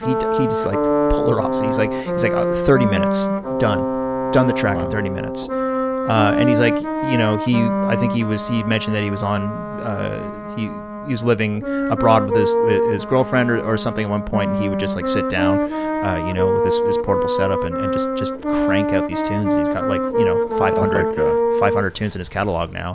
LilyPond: \new Staff \with { instrumentName = "bassoon" } { \time 4/4 \tempo 4 = 88 a4 d4 c4 f4 | g4 c2. | c'4 d'4 dis'4 g4 | gis1~ |
gis4 cis'8 c'8 ais4 gis4~ | gis4 g4 c'8 d'8 dis'4 | ais4 b4 c'4 d'4 | dis'8 d'8 c'8 ais8 a4 ais4 | }